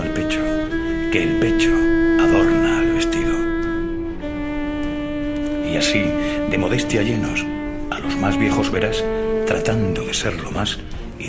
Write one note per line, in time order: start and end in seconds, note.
0.00 0.69 D#4
0.69 4.18 E4
4.20 8.02 D4
8.02 8.71 C#4
8.73 10.13 A3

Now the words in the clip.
al pecho, que el pecho adorna al vestido. Y así, de modestia llenos, a los más viejos verás tratando de ser lo más y